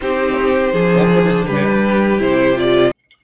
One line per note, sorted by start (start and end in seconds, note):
0.01 0.73 C4
0.01 0.73 D#4
0.01 0.72 G4
0.01 1.46 C5
0.72 1.46 F3
0.72 2.19 D4
0.72 1.45 G#4
1.45 2.20 G3
1.45 2.91 G4
1.45 2.20 B4
2.19 2.92 C3
2.19 2.55 E4
2.19 2.58 C5
2.55 2.91 F4
2.55 2.92 D5